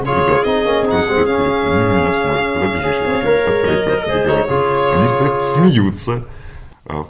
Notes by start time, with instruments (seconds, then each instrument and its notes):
0.00 tuba C#3, trombone F4, clarinet G#4, violin C#5
0.43 tuba C4, trombone D#4, violin D#5
0.65 tuba A#3, trombone C#4
0.82 tuba C4, trombone D#4
0.90 violin F#5
1.07 tuba G#3, trombone C4
1.25 tuba C#4, trombone C#4, violin F5
2.82 trombone G#4, clarinet C#5
3.06 tuba C4
3.24 tuba A#3, trombone A#4
3.44 tuba G#3
3.64 tuba F#3, violin D#5
3.87 clarinet C5
3.96 clarinet A#4
4.04 tuba G#3, trombone G#4, clarinet C5
4.27 trombone D#4, violin C#5
4.47 tuba C#3, trombone F4, clarinet G#4